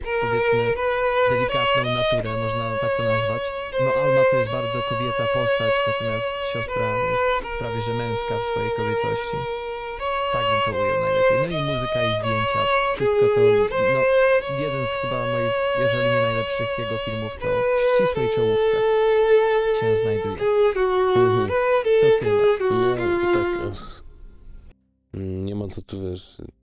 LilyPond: \new Staff \with { instrumentName = "violin" } { \time 4/4 \tempo 4 = 81 ais'4 b'4 cis''8 dis''8 cis''4~ | cis''4 c''4 cis''2~ | cis''4 b'4 ais'2~ | ais'4. cis''4 c''4 dis''8~ |
dis''8 cis''4 gis'4 c''4 cis''8~ | cis''2.~ cis''8 b'8~ | b'8 a'2. gis'8 | fis'4 b'8 a'8 gis'8 fis'8 f'4 | }